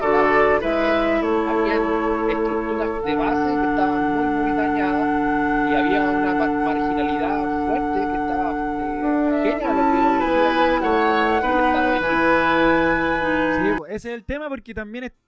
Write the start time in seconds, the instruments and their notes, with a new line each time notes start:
0.00 bassoon D3, clarinet F#4, oboe A4, flute D5
0.60 bassoon G#3, clarinet E4, oboe B4, flute E5
1.21 bassoon A3, oboe A4, flute C#5
3.01 bassoon D3, clarinet D4, flute F#5
9.00 bassoon D4
9.30 flute E5
9.60 bassoon C#4, clarinet E4, flute A5
10.19 bassoon B3, oboe B4, flute G#5
10.79 bassoon A3, oboe C#5, flute F#5
11.41 bassoon B3, clarinet D#4, oboe B4
11.99 bassoon E3, clarinet E4, flute G#5
13.20 clarinet D#4